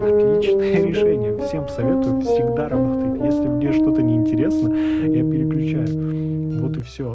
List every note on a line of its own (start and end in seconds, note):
0.00 0.44 G#3
0.44 0.90 G3
0.94 1.37 G#3
1.37 1.80 C#4
1.80 2.25 C4
2.25 2.70 A#3
2.72 3.17 C4
3.20 3.64 D4
3.64 4.99 D#4
4.99 6.80 D#3